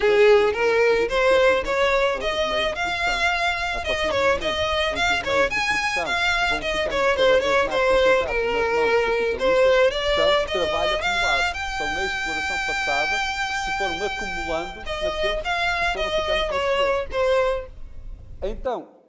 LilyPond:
\new Staff \with { instrumentName = "violin" } { \time 4/4 \tempo 4 = 109 gis'4 ais'4 c''4 cis''4 | dis''4 f''2 dis''8 cis''8 | dis''4 f''8 cis''8 gis''4 f''4 | dis''8 cis''8 c''8 cis''8 c''4 ais'4~ |
ais'4 c''4 d''4 dis''4 | f''4 g''2.~ | g''2. dis''4 | f''4 dis''4 cis''4 c''4 | }